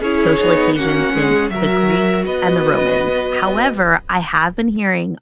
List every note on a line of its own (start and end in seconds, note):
0.00 0.38 C#4
0.00 0.39 E4
0.00 0.75 G#4
0.00 0.74 C#5
0.39 0.75 B3
0.39 0.75 D#4
0.74 1.12 A#3
0.74 1.50 C#4
0.74 1.14 F#4
0.74 1.49 F#5
1.13 1.49 G#3
1.13 1.51 G#4
1.49 2.24 F#3
1.49 3.76 F#4
1.49 2.25 A#4
1.49 2.25 E5
2.25 3.76 B3
2.25 3.75 B4
2.25 3.75 D#5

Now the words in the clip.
social occasions since the Greeks and the Romans. However, I have been hearing